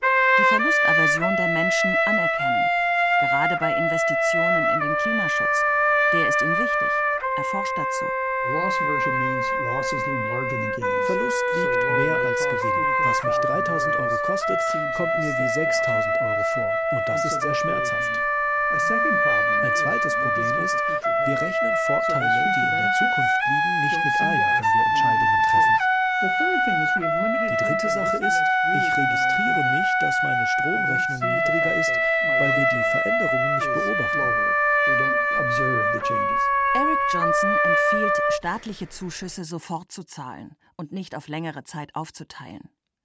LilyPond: \new Staff \with { instrumentName = "trumpet" } { \time 4/4 \tempo 4 = 50 c''8 d''8 e''4 f''4 e''4 | d''2 c''2~ | c''4 b'4. c''8 d''4 | e''2~ e''8 d''4.~ |
d''4. e''4 fis''4 gis''8~ | gis''8 a''4 fis''4 e''4 fis''8~ | fis''2 e''2 | d''2 cis''4 d''4 | }